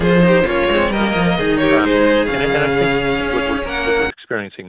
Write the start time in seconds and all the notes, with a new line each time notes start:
0.00 F3 F4 G#4 C5
0.21 D#4 G4
0.43 A#3 C#4 F4 C#5
0.67 G#3 C4
0.90 G3 A#3 A#4 D#5
1.14 F3
1.37 D#3 D#4 G#4
1.57 G4 C#5
1.82 G#3 G#4 C5
2.25 C#3 C#4 F5
3.19 C#4
3.64 A#3 A#4 F#5